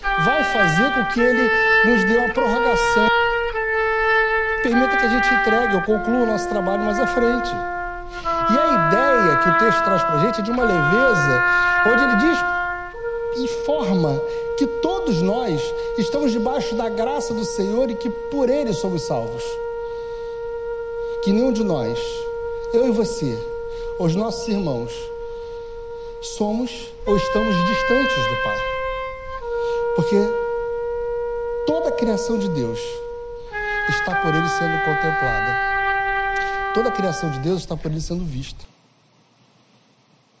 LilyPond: \new Staff \with { instrumentName = "oboe" } { \time 4/4 \tempo 4 = 51 g'4 a'4 ais'4 a'4 | g'4 f'2 e'4~ | e'4 f'2 ais'4~ | ais'1~ |
ais'1~ | ais'2. c''4~ | c''4 ais'2.~ | ais'8 gis'8 g'2. | }